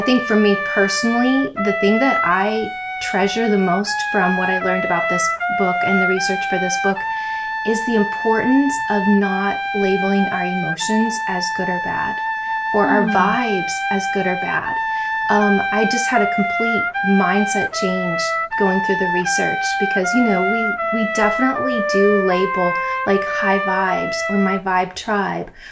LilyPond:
\new Staff \with { instrumentName = "trumpet" } { \time 4/4 \tempo 4 = 78 d''2 e''4 fis''4~ | fis''4 gis''4 e''4 f''4 | g''4 a''2. | g''2 a''2~ |
a''4 g''2 a''4 | g''4 f''4 g''4 e''4 | a''4 g''4 f''4 e''4 | d''4 c''4 d''4 e''4 | }